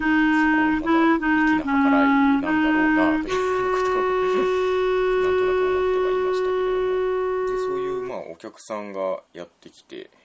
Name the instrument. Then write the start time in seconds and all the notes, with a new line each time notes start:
clarinet
0.00 D#4
0.83 E4
1.19 D#4
1.64 C#4
2.42 D#4
3.25 F#4